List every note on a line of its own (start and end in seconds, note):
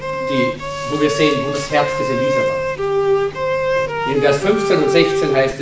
0.00 0.55 C5
0.59 1.69 C#5
1.69 2.76 C5
2.76 3.31 G4
3.34 3.87 C5
3.87 4.14 A#4
4.14 4.40 G#4
4.40 5.50 G4